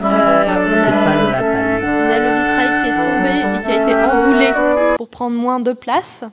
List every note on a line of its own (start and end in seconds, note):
0.00 0.23 G3
0.00 0.44 C#4
0.00 0.45 E4
0.00 0.43 E5
0.23 0.45 E3
0.43 0.88 F#3
0.43 1.34 D4
0.43 0.90 A4
0.43 0.66 D5
0.68 1.80 E5
0.88 1.34 G3
0.88 1.35 B4
1.36 1.82 A3
1.36 1.81 C#4
1.36 3.86 A4
1.80 2.95 D3
1.80 3.63 D4
1.80 3.61 F#5
2.95 3.17 E3
3.17 3.39 F#3
3.41 3.61 G3
3.61 4.07 A3
3.61 4.53 C#4
3.61 4.08 E5
3.88 4.07 G4
4.07 4.54 A#3
4.07 4.75 F#4
4.07 4.31 F#5
4.31 4.54 E5
4.53 4.97 B3
4.53 4.76 D4
4.53 4.97 D5
4.75 4.97 E4
4.75 4.97 G#4